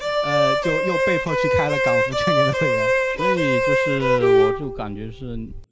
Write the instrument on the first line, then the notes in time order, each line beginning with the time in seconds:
violin
0.00 D5
0.62 C5
1.26 B4
1.68 C5
2.12 D5
2.53 C5
3.18 B4
3.36 C5
4.00 B4
4.21 G4